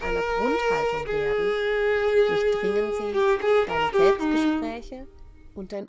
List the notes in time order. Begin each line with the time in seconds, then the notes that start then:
0.00 A#4
1.06 G#4
3.13 G4
3.41 G#4
3.68 A#4
3.93 G4
4.19 D#4